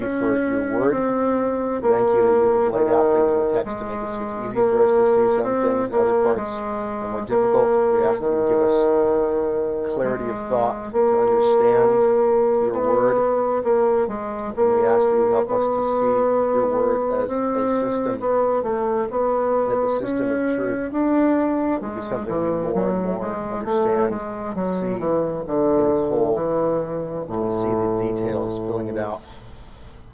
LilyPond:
\new Staff \with { instrumentName = "bassoon" } { \time 4/4 \tempo 4 = 66 cis'4 c'4 ais4 dis4 | gis4 ais4 c'8 ais8 gis4 | ais4 dis2 gis4 | ais2 b4 ais8 gis8 |
ais4 b2 c'4 | b8 a8 b4 cis'4 d'4 | gis8 e8 fis8 gis8 a8 gis8 fis8 e8 | d4 e4 a,2 | }